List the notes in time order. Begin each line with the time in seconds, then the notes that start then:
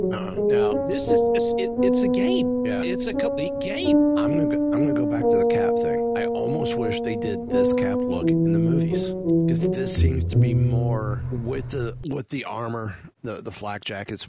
0.00 F#3
0.36 G#3
0.71 C#4
1.07 A#3
1.76 B3
3.13 C#4
3.84 D4
5.20 A#3
7.51 B3
8.20 E3
8.90 F#3
9.23 E3
9.61 F#3
9.95 E2
10.34 B2